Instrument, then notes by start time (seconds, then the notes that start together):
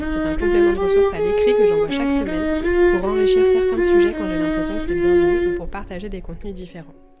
viola
0.00 D#4
0.40 F4
0.76 G4
1.14 G#4
1.88 C#4
2.26 D#4
2.63 F4
3.04 F#4
3.76 F4
4.12 D#4
4.87 F4